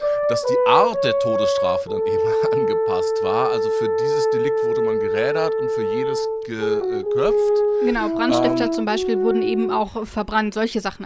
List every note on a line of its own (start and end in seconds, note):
0.00 0.43 D5
0.43 0.90 B4
0.91 1.85 C#5
1.87 6.55 A4
6.58 6.80 G#4
6.80 7.02 F#4
7.02 7.96 G#4
7.96 8.88 E4
8.88 9.82 F#4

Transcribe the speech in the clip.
dass die Art der Todesstrafe dann eben angepasst war. Also für dieses Delikt wurde man gerädert und für jedes geköpft. Genau, Brandstifter ähm, zum Beispiel wurden eben auch verbrannt, solche Sachen.